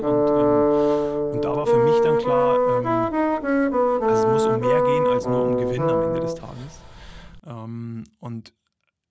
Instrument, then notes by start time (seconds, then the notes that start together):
bassoon
0.00 D3
1.64 A#3
2.22 B3
2.84 E4
3.11 D#4
3.42 C#4
3.70 B3
3.99 A3
4.60 B3
5.22 B2
5.76 E3